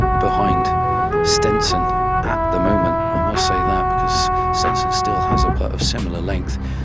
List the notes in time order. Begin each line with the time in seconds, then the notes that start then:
0.00 F#4
1.10 G#4
1.68 F#4
2.25 E4
3.34 F#4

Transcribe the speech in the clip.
behind Stenson at the moment. I must say that because Stenson still has a putt of similar length.